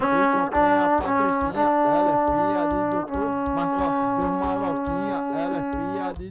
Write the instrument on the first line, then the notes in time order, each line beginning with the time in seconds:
trombone
0.00 C#4
0.52 D4
1.04 C#4
1.54 D4
3.07 C#4